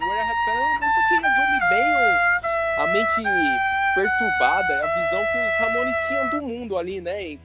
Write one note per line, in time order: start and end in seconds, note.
0.00 0.80 A#5
0.81 1.21 A5
1.22 1.60 G5
1.60 2.40 F5
2.42 3.22 E5
3.23 4.03 G5
4.03 4.82 F#5
4.82 6.40 E5